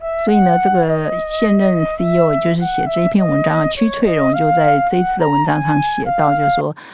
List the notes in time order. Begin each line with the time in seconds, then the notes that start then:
0.00 E5
0.27 F#5
0.85 D#5
1.98 E5
2.59 F#5
2.86 E5
3.17 D#5
3.75 C#5
4.04 D#5
4.33 F5
4.89 F#5
5.19 A#5
5.47 G#5
6.04 F5